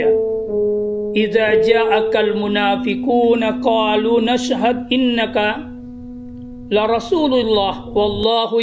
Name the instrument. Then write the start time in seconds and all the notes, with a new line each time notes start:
tuba
0.00 A3
0.47 G#3
1.47 A3
2.43 B3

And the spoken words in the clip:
ya. Idza ja'akal munafiquna qalu nashhad innaka la rasulullah wallahu